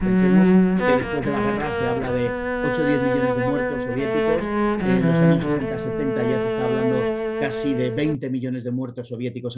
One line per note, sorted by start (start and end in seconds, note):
0.00 0.79 F#3
0.79 0.99 B3
1.02 1.22 A#3
1.24 1.60 G#3
1.60 2.01 A#3
2.06 3.98 B3
3.98 4.38 A3
4.39 4.79 G#3
4.81 5.00 F#3
5.00 5.41 E3
5.42 5.60 D3
5.60 8.15 A3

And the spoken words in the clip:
Pensemos que después de la guerra se habla de 8 o 10 millones de muertos soviéticos, en los años 60-70 ya se está hablando casi de 20 millones de muertos soviéticos